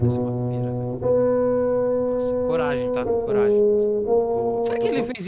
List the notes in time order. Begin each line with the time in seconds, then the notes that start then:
0.00 B2
1.02 B3
3.05 A#3
3.27 G#3
4.06 A#3